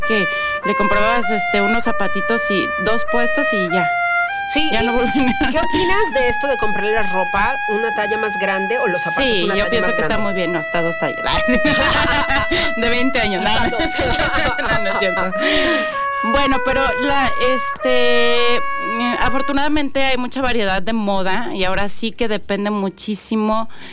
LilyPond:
\new Staff \with { instrumentName = "trumpet" } { \time 4/4 \tempo 4 = 98 d''4 c''4 f''4 d''4~ | d''4 dis''4 f''4 g''4~ | g''4 ais''4 gis''2~ | gis''2.~ gis''8 dis''8~ |
dis''8 e''2 dis''4 e''8~ | e''4. fis''2~ fis''8 | e''4 dis''4 cis''4 b'4 | cis''4 dis''4 cis''2 | }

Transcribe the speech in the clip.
que le comprabas este unos zapatitos y dos puestos y ya. Sí, Ya no vuelven ¿Qué opinas de esto de comprarle la ropa una talla más grande o los zapatos Sí, una yo talla pienso más que está grande? muy bien, no, hasta dos tallas. Sí. de 20 años. No, no. no, no es cierto. Bueno, pero la, este, afortunadamente hay mucha variedad de moda y ahora sí que depende muchísimo